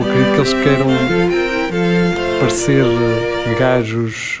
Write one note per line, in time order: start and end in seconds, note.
0.00 0.43 G3
0.00 0.43 B3
0.00 0.86 G4
0.00 0.43 D5
0.43 0.85 C4
0.43 1.07 C4
0.43 0.86 E5
0.85 1.07 A3
0.85 1.07 C5
0.85 1.29 F5
1.07 1.29 F3
1.07 1.49 F4
1.07 1.29 A4
1.29 1.69 C4
1.29 1.71 A#4
1.29 1.70 G5
1.50 1.71 E4
1.69 2.11 F3
1.69 3.82 F4
1.69 2.14 A4
1.69 2.56 F5
2.14 2.56 A3
2.14 2.58 C5
2.56 3.82 A#3
2.56 3.82 A#4
2.56 3.82 D5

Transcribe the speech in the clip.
acredito que eles queiram parecer eh, gajos